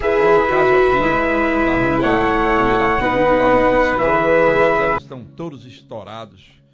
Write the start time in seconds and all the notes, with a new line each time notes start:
0.00 E4 G#4 B4 E5
0.48 F#4
0.99 G#3 E4
2.01 A3 C#5 F#5
2.99 B3 D#4 B4
3.98 E3 G#4 E5